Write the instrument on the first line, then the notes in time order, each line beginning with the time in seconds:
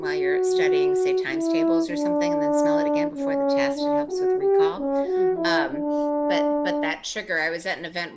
horn
0.00 F#4
1.28 E4
1.87 D4
3.12 C#4
3.75 D4
4.08 F#4
4.40 G4
4.77 C#4
5.05 F#4
5.36 E4
5.71 D4